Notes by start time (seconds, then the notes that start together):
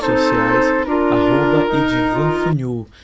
0.00 C4 D#4 A4 C5
0.84 D4 F4 A#4
1.68 D#4
2.11 F4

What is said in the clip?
sociais, arroba Edivanfunhu.